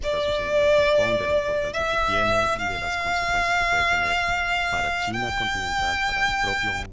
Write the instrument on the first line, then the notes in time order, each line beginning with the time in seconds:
violin
0.03 D5
1.73 E5
2.58 F5
5.12 G5